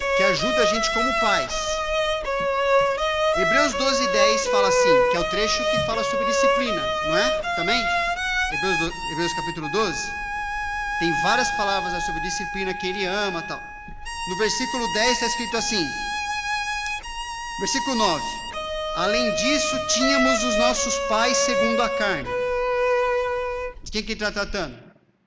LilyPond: \new Staff \with { instrumentName = "violin" } { \time 4/4 \tempo 4 = 81 cis''8 dis''8 e''4 dis''4 cis''4 | dis''8 e''8 cis''4 b'4 dis''4 | cis''4 dis''4 f''4 fis''8 gis''8 | ais''4 gis''2.~ |
gis''2. ais''4~ | ais''4 gis''2 ais''4~ | ais''4 dis''2 e''8 dis''8 | cis''2 b'2 | }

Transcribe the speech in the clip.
Que ajuda a gente como pais. Hebreus 12, 10 fala assim, que é o trecho que fala sobre disciplina, não é? Também? Hebreus, Hebreus capítulo 12. Tem várias palavras sobre disciplina que ele ama tal. No versículo 10 está escrito assim, versículo 9. Além disso, tínhamos os nossos pais segundo a carne. De quem que ele está tratando?